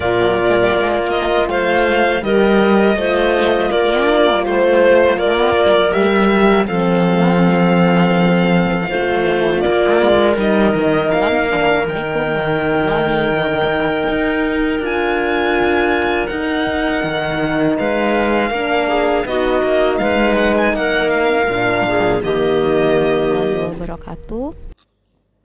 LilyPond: <<
  \new Staff \with { instrumentName = "violin" } { \time 4/4 \tempo 4 = 81 d''4. dis''8 f''4 dis''4~ | dis''4 d''4 c''4 d''4 | e''4 f''2.~ | f''4 d''4 dis''4 f''4 |
g''1 | gis''2 fis''2 | f''2 dis''4 f''8 fis''16 gis''16 | fis''8 f''4. dis''2 | }
  \new Staff \with { instrumentName = "clarinet" } { \time 4/4 ais'2 c''4 ais'4 | c''4 ais'4 c''4 ais'4~ | ais'4 a'2. | c''4 ais'2.~ |
ais'1~ | ais'1 | b'4 ais'8 gis'8 fis'4 b'4 | ais'4. gis'8 g'2 | }
  \new Staff \with { instrumentName = "horn" } { \time 4/4 f'2. g'4 | f'1 | g'4 c'2. | f'2 dis'4. d'8 |
dis'1 | f'2 dis'2~ | dis'4 d'4 dis'2~ | dis'4 d'4 ais2 | }
  \new Staff \with { instrumentName = "cello" } { \time 4/4 ais,4 ais4 a4 g4 | a4 ais4 a4 ais4 | g4 f2. | a4 ais8 gis8 g8 dis8 ais4 |
dis2. dis'4 | d'2 dis'4 dis4 | gis4 ais4 b8 ais8 gis4 | ais4 ais,4 dis2 | }
>>